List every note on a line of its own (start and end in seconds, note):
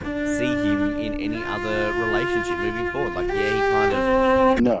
0.04 1.34 D4
1.34 3.29 F4
3.29 3.91 G4
3.91 4.57 C4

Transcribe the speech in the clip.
see him in any other relationship moving forward. Like, yeah, he kind of No.